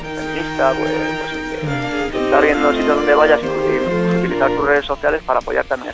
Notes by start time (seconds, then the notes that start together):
0.00 D#3 D#4 A#4 G5
1.66 A#3 D4 F5
1.90 G#4
2.08 C4 D#4 G4 D#5
2.52 A3 C4 F4 F5
2.74 D#5
2.95 A#3 D5
3.41 D#3 G4 C5
3.65 A3
3.77 G3
3.85 F3 A3 F4
4.27 A#2 D4 A#4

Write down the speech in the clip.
feminista, pues, pues Mm. intentar en los sitios donde vayas, inclu- incluso utilizar tus redes sociales para apoyar también